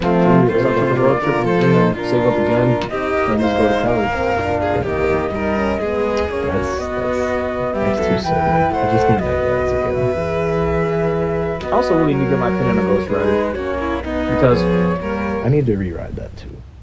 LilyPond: <<
  \new Staff \with { instrumentName = "flute" } { \time 4/4 \tempo 4 = 124 f'4 c''4 d''4 c''4 | ais'2 dis''4 f''4~ | f''2 dis''2~ | dis''4 cis''4 dis''2 |
e''4 g''4 fis''4 dis''4~ | dis''8 e''2.~ e''8 | dis''4 cis''2 b'4 | cis''4 dis''4 cis''2 | }
  \new Staff \with { instrumentName = "violin" } { \time 4/4 c'4 f'4. ais'8 a'4 | f'2 g'4 c''4 | ais'4. gis'8 g'4 ais'4 | gis'4. fis'2~ fis'8 |
g'8 a'8 b'4 c''4 b'4~ | b'1~ | b'4 ais'2 gis'4 | fis'8 e'8 dis'4 gis'4 ais'4 | }
  \new Staff \with { instrumentName = "horn" } { \time 4/4 a4 c'4 ais8 f'4 dis'8 | d'2 dis'2~ | dis'8 c'8 d'4 ais4 dis'8 cis'8 | b4 cis'4 b2~ |
b4 e'4. a'8 fis'4~ | fis'4 gis'2. | fis'2. dis'4 | cis'4 b2 ais4 | }
  \new Staff \with { instrumentName = "cello" } { \time 4/4 f4 a4 ais8 d8 f4 | ais,2 c'8 ais8 gis4 | ais4 ais,4 dis4 g4 | gis4 ais4 b2 |
g8 fis8 e4 a4 b4 | b,4 e2. | b4 fis2 gis4 | ais4 b4 f4 g4 | }
>>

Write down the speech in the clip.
Dude, Let's I'm not do the behind. road trip in June, save up again, and just go to Cali. Yeah, bro. That's that's X2's so good. I just need night rides again. I also really need to get my opinion on Ghost Rider, because I need to re-ride that too.